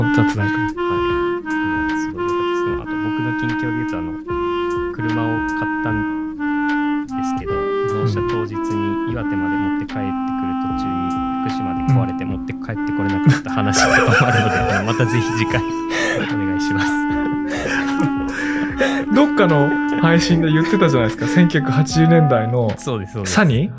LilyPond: \new Staff \with { instrumentName = "clarinet" } { \time 4/4 \tempo 4 = 85 d'8 dis'8 f'4 dis'4 f'4 | dis'2 f'4 dis'4~ | dis'4 d'4 c'8 g'4 f'8 | e'4 d'4 c'2~ |
c'2 d'4 c'4 | b4 e'2 d'4~ | d'4 cis'4 d'8 cis'8 d'4~ | d'4 e'4 d'8 c'8 b4 | }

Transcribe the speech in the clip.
うん雑談会はい。いや、すごい良かったです。まああと僕の近況で言うと、あの、車を買ったんですけど、納車当日に岩手まで持って帰ってくる途中に福島で壊れて持って帰ってこれなかった話とかもあるので、あのまたぜひ次回お願いします。どっかの配信で言ってたじゃないですか。1980年代の。サニー？